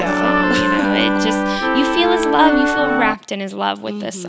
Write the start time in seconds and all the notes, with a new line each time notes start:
0.00 F#3 D4 A4 D5
0.42 C5
0.81 G3 G4 B4
1.59 C4 E4 A4
1.95 A3
2.37 D4 F#4
2.76 D3 C4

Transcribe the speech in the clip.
Yeah. song. You know, it just you feel his love. You feel wrapped in his love with this Mm-hmm.